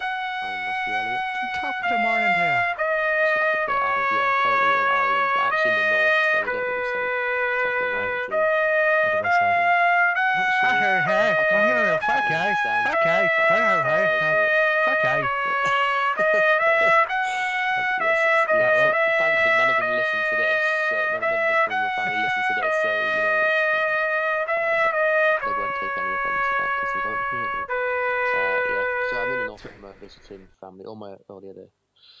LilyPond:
\new Staff \with { instrumentName = "trumpet" } { \time 4/4 \tempo 4 = 65 fis''2 f''4 dis''4 | cis''2 dis''4 b'4~ | b'4 dis''4 f''4 fis''4 | dis''4 gis''4 e''4 dis''4~ |
dis''8 cis''4 dis''8 e''8 fis''4 e''8 | dis''8 e''4 dis''4. e''8 fis''8~ | fis''8 dis''2 e''8 dis''8 cis''8~ | cis''2 b'2 | }